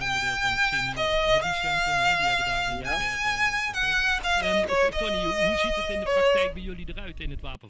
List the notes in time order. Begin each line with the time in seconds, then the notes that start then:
0.00 G5
0.96 D#5
1.42 F5
2.84 G#5
3.73 F#5
4.23 F5
4.41 D#5
4.68 C#5
4.92 D#5
6.06 C#5